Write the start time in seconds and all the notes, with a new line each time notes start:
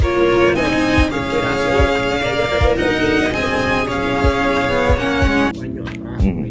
0.00 A#3 F4 A#4 C#5
0.54 C4 D#4 D#5 G#5
1.10 C#4 G#4 C#5 F5
2.21 A#3 A#4 D5
2.76 D#4 D#5 F#5
3.32 C4 G#4 G#5
3.86 C#4 C#5 F5
4.69 B3
4.96 A#3 C#4 F#5
5.26 G#3